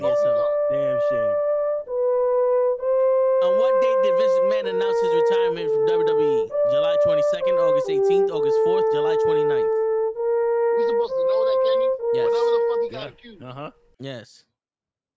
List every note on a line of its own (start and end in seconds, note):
0.00 1.85 D5
1.86 2.78 B4
2.78 4.63 C5
4.63 5.55 A#4
5.56 6.48 A4
6.50 7.40 D5
7.40 7.85 C5
7.85 8.30 G4
8.30 10.15 A4
10.15 11.07 A#4
11.08 11.99 C5
11.99 12.91 A#4